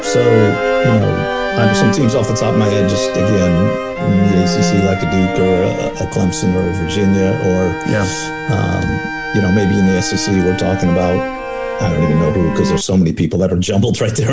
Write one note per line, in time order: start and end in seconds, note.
0.00 0.53 D4
0.00 0.98 G#4
0.00 0.51 B4
0.00 1.00 F5
0.51 1.02 C4
0.51 1.00 C5
0.99 1.50 B3
0.99 3.94 G4
0.99 1.98 D5
0.99 1.99 G5
1.50 1.98 G3
1.98 3.95 C4
1.98 4.93 C5
1.98 3.95 D#5
3.95 4.94 F3
3.95 4.95 G#4
3.95 5.91 F5
4.95 5.93 A#3
4.95 5.94 D4
4.95 10.83 A#4
5.93 9.85 D#3
5.93 12.81 D#4
5.93 12.81 G5
9.85 10.34 D#4
10.35 10.84 D4
10.83 11.35 C4
10.83 12.80 C5
11.35 11.84 A#3
11.85 12.34 G#3
12.35 12.81 G3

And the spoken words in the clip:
So, you know, some teams off the top of my head, just again, the ACC like a Duke or a, a Clemson or a Virginia or yeah, um, you know maybe in the SEC we're talking about I don't even know who because there's so many people that are jumbled right there